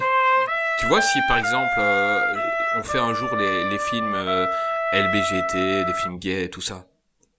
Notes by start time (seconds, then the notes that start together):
0.00 C5
0.47 E5
0.95 G5
1.42 F5
2.35 E5
2.87 D5
4.26 E5